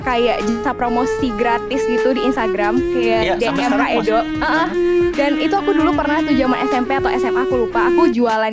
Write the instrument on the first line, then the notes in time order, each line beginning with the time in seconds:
viola
0.01 G#4
0.85 A4
1.27 G#4
1.72 A4
2.14 G#4
2.39 F#4
2.56 F4
3.45 C#4
3.87 D#4
4.70 F4
5.13 D#4
5.59 D4
6.03 D#4
6.44 G#4
6.85 F#4
7.73 F4